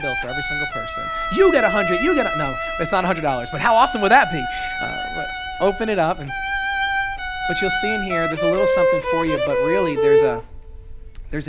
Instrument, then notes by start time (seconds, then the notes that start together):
violin
0.00 G5
0.28 F#5
0.70 E5
3.26 F#5
6.27 G5
7.17 F#5
8.10 E5
8.36 D5
8.55 C5
9.03 B4
9.27 C5
9.37 D5
9.49 B4
9.94 A4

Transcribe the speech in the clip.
bill for every single person. You get a 100 You get a, no, it's not a $100, but how awesome would that be? Uh, open it up, and but you'll see in here, there's a little something for you, but really there's a there's